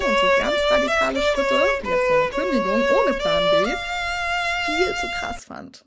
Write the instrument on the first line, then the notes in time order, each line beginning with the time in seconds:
violin
0.00 C#5
0.43 D5
0.87 E5
1.15 D5
1.34 C#5
1.84 B4
2.32 C#5
3.19 D5
3.65 F5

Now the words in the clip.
Und so ganz radikale Schritte, wie jetzt so eine Kündigung ohne Plan B, viel zu krass fand.